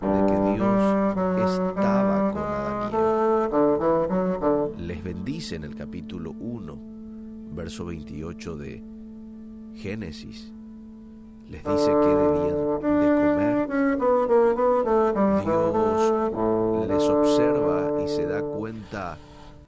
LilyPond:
\new Staff \with { instrumentName = "bassoon" } { \time 4/4 \tempo 4 = 103 g,4 g4 fis4 g4 | gis4 a4 d8 e8 fis8 d8 | a1~ | a1~ |
a1 | d2 d'4. cis'8 | b8 ais8 b8 a8 g8 e8 a4 | a,4 d2. | }